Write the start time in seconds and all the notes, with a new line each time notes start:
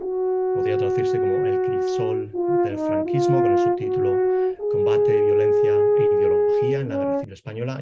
0.00 F#4
2.33 F4
2.69 D#4
3.04 F4
3.78 F#4
4.58 G#4
6.86 C#4